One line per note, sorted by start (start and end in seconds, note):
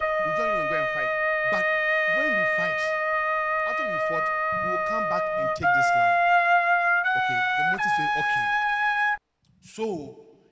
0.00 5.60 D#5
5.62 7.04 F5
7.04 7.76 F#5
7.77 9.18 G#5